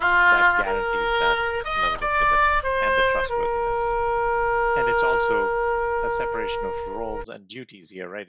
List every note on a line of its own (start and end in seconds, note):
0.00 0.64 F4
0.66 1.64 A#4
1.64 1.97 D#5
2.00 2.63 D5
2.63 3.29 C5
3.29 7.24 A#4